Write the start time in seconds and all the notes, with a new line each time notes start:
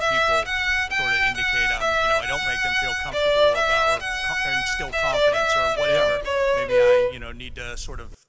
0.00 E5
0.45 F#5
0.90 G5
1.34 F#5
1.80 E5
2.22 F#5
3.13 D5
3.54 E5
4.00 F#5
4.92 E5
5.13 D5
5.33 E5
5.76 D5
6.24 C#5
6.68 B4